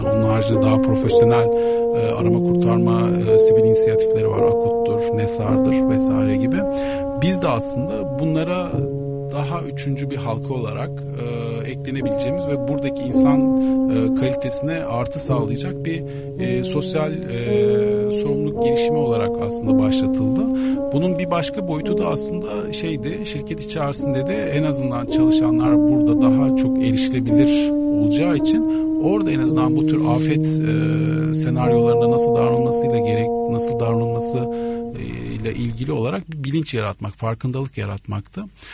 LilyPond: \new Staff \with { instrumentName = "tuba" } { \time 4/4 \tempo 4 = 55 cis'8 c'8 ais4 f4 a4 | ais4 c'4 cis'2 | cis2. cis'4 | c'4 cis'4 cis4 fis4 |
gis4 ais4 c'4 cis'4 | gis2 cis'4 dis'8 d'8 | c'4 d'4 dis'4 dis4~ | dis4 ais2. | }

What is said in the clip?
Onun haricinde daha profesyonel e, arama kurtarma e, sivil inisiyatifleri var. Akut'tur, NESAR'dır vesaire gibi. Biz de aslında bunlara daha üçüncü bir halka olarak e, eklenebileceğimiz ve buradaki insan e, kalitesine artı sağlayacak bir e, sosyal e, sorumluluk girişimi olarak aslında başlatıldı. Bunun bir başka boyutu da aslında şeydi şirket içerisinde de en azından çalışanlar burada daha çok erişilebilir olacağı için orada en azından bu tür afet e, senaryolarında nasıl davranılmasıyla gerek nasıl davranılması ile ilgili olarak bir bilinç yaratmak, farkındalık yaratmaktı.